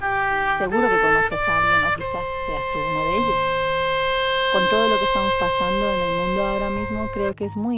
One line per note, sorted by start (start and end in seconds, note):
0.00 0.67 G4
0.70 1.30 A4
1.30 1.97 D5
1.99 7.32 C5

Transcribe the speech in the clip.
Seguro que conoces a alguien o quizás seas tú uno de ellos con todo lo que estamos pasando en el mundo ahora mismo, creo que es muy